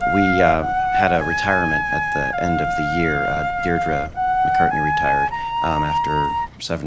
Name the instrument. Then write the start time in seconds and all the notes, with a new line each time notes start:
flute
0.00 F5
0.60 F#5
1.18 G#5
2.32 F5
4.14 F#5
4.70 G#5
5.29 A#5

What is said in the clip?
we uh, had a retirement at the end of the year. Uh, Deirdre McCartney retired um, after seven